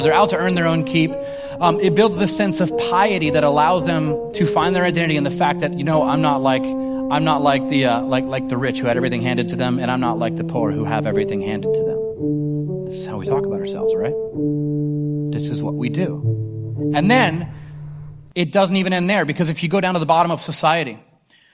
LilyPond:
\new Staff \with { instrumentName = "tuba" } { \time 4/4 \tempo 4 = 111 ais4 c'4 cis'4 gis4 | dis'4 ais4 b4 c'8 ais8 | gis8 g8 f2 c'4~ | c'1~ |
c'8 f2 e4 d8~ | d8 g4 a4 d4 fis8~ | fis8 g4 a4 d4.~ | d2 a,4 d4 | }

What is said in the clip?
They're out to earn their own keep. Um, it builds this sense of piety that allows them to find their identity in the fact that, you know, I'm not like, I'm not like the, uh, like, like the rich who had everything handed to them, and I'm not like the poor who have everything handed to them. This is how we talk about ourselves, right? This is what we do. And then, it doesn't even end there, because if you go down to the bottom of society,